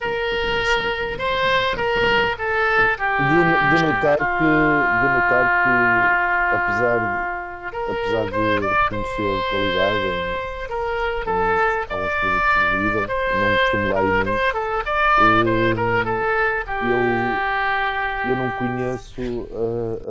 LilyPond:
\new Staff \with { instrumentName = "oboe" } { \time 4/4 \tempo 4 = 101 ais'2 c''4 ais'4 | a'4 g'2 f'4~ | f'1~ | f'4 ais'4 c''8 d''8 c''4~ |
c''2 ais'4 a'4 | d''2 c''4. ais'8 | c''8 a'8 d''4 c''8 ais'8 a'4 | g'1 | }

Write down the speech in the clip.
para, para criar esse hype e vender no mercado paralelo. De, de notar que, de notar que apesar de, apesar de reconhecer qualidade em, em alguns produtos do Lidl, não costumo lá ir muito, hum, eu eu não conheço uh,